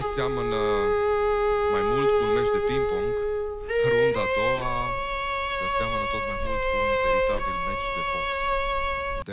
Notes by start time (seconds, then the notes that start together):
0.00 G#4
3.68 A#4
4.15 C5
4.61 C#5
6.45 C5
7.39 C#5